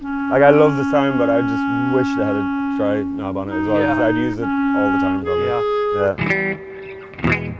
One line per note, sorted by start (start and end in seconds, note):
0.00 3.48 C#4
3.48 4.35 D#4
4.38 5.23 C#4
5.23 6.08 G#4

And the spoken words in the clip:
like I love the sound, but I just wish they had a dry knob on it as well because Yeah. I'd use it all the time probably. Yeah. Yeah.